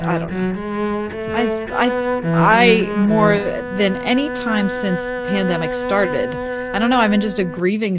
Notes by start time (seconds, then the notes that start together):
0.00 E3
0.29 F#3
0.54 G#3
1.11 A3
1.69 B3
2.23 E3
2.52 F#3
2.81 G#3
3.08 E3
3.38 B3